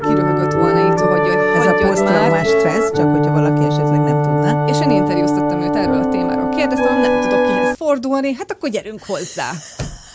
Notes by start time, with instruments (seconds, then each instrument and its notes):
0.00 tuba D3, trombone D4, horn F#4, trumpet A4
0.51 tuba E3, horn G4
0.96 tuba F#3, horn A4, trumpet D5
1.93 tuba G3, horn B4, trumpet E5
2.43 tuba A3, trombone C#4, horn A4
2.92 tuba D3, trombone D4, trumpet F#5
4.86 tuba D4
5.84 tuba C4
6.76 tuba B3, horn B4, trumpet G#5